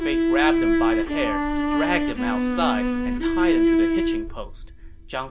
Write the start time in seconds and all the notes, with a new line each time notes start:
0.00 E4
1.08 D4
2.15 B3
3.20 E4